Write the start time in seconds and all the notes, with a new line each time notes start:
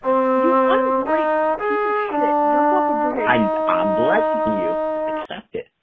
0.03 C4
1.05 D#4
1.58 G#4
2.10 D4
3.16 D#4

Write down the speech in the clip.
You ungrateful piece of shit. Jump off a bridge. I, I'm blessing you. Accept it.